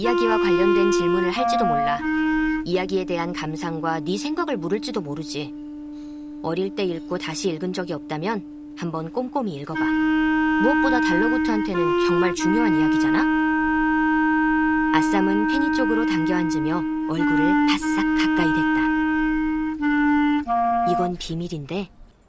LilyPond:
\new Staff \with { instrumentName = "clarinet" } { \time 4/4 \tempo 4 = 91 f'2 ais4 dis'4 | d'1~ | d'1~ | d'2~ d'8. dis'4~ dis'16~ |
dis'4.~ dis'16 f'4 dis'4~ dis'16~ | dis'1~ | dis'2 d'4 dis'4~ | dis'2 d'4 ais4 | }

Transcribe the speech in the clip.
이야기와 관련된 질문을 할지도 몰라. 이야기에 대한 감상과 네 생각을 물을지도 모르지. 어릴 때 읽고 다시 읽은 적이 없다면 한번 꼼꼼히 읽어봐. 무엇보다 달러구트한테는 정말 중요한 이야기잖아? 아쌈은 페니 쪽으로 당겨 앉으며 얼굴을 바싹 가까이 댔다. 이건 비밀인데